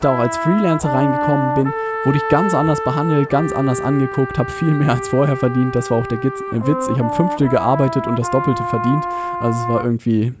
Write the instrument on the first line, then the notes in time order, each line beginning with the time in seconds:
trombone
0.01 E4
0.83 D4
1.64 A4
3.29 G4
6.58 C4
6.99 D4
7.41 E4
8.21 F4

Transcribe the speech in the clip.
da auch als Freelancer reingekommen bin, wurde ich ganz anders behandelt, ganz anders angeguckt, habe viel mehr als vorher verdient. Das war auch der Witz. Ich habe ein Fünftel gearbeitet und das Doppelte verdient. Also es war irgendwie